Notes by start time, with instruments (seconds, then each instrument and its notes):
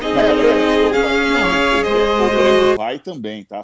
0.00 cello C4, viola D#4, violin G#4 D#5
0.92 viola C#4, cello C#4, violin F5
1.38 viola G#4, violin C#5
1.82 cello G#3, violin C5 D#5
2.33 viola F#4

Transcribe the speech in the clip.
Não, é, pera, Breno, pera. desculpa. Não, o, o, Breno, o Breno vai também, tá?